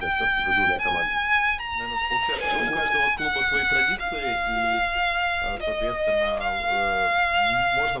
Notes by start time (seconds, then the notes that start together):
0.00 G5
0.79 G#5
1.59 A#5
2.40 G#5
3.17 F#5
3.99 F5
5.60 D#5
6.40 F5